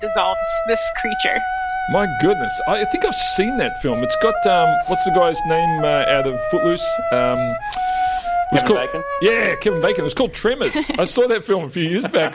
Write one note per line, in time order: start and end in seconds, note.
0.00 0.93 E5
0.93 3.84 F#5
3.87 4.34 D#5
4.34 4.82 F5
4.83 5.31 F#5
5.34 5.78 G#5
5.78 6.27 E5
6.28 6.77 D#5
6.77 7.59 E5
7.59 7.71 G#5
7.72 8.21 F#5
8.22 8.44 F5
8.44 8.69 F#5
8.69 9.66 C#5
9.67 10.15 B4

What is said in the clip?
dissolves this creature. My goodness, I think I've seen that film. It's got um, what's the guy's name uh, out of Footloose? It was Kevin called- Bacon? Yeah, Kevin Bacon. It was called Tremors. I saw that film a few years back.